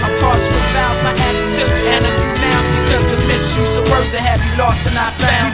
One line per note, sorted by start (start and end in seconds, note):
0.00 0.31 A3
0.00 0.60 E4
0.00 1.17 A4
0.00 0.59 C#5
0.31 0.60 G3
0.59 1.19 F#3
0.59 1.18 F#4
0.59 1.17 D5
1.19 1.78 G#3
1.19 2.07 E4
1.19 2.06 B4
1.19 1.49 E5
1.50 1.79 D5
1.78 2.36 A3
1.78 2.37 C#5
2.07 2.22 F#4
2.07 2.95 A4
2.22 2.37 G4
2.37 2.96 D3
2.37 2.95 F#4
2.37 3.54 B4
2.95 3.52 E3
2.95 3.24 E4
2.95 3.50 G#4
3.24 3.53 D4
3.50 4.10 A2
3.50 4.11 C#4
3.50 4.08 E4
3.50 4.12 A4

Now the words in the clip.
I'm partial to vowels, my adjectives, and a few nouns because the misuse of words that have you lost and I found.